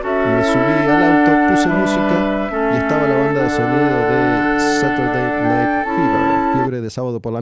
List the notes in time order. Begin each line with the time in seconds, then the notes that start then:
0.00 C#4 F#4 A4 E5
0.42 E4
0.85 D4 F#5
1.66 G3 B4 E5
2.50 A3 C#4 A4
3.34 D3 D4 F#5
5.03 D4
5.42 G5
5.84 C#4 E4 A5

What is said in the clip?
me subí al auto, puse música y estaba la banda de sonido de Saturday Night Fever, fiebre de sábado por la